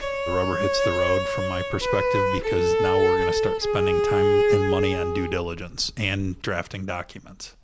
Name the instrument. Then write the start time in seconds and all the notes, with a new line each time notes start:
violin
0.00 C#5
1.80 B4
2.43 A4
3.60 G#4